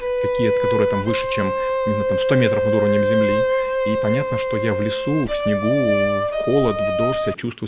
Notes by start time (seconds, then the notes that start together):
0.00 B4
1.05 C5
5.28 D5
6.31 D#5